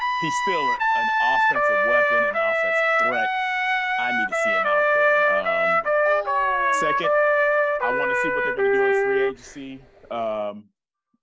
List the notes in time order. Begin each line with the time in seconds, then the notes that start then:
0.00 B5
0.79 A5
1.54 D5
2.34 E5
3.11 F#5
4.31 E5
4.64 D5
5.44 E5
5.84 D5
6.26 C#5
7.03 D5
7.80 B4
8.57 G4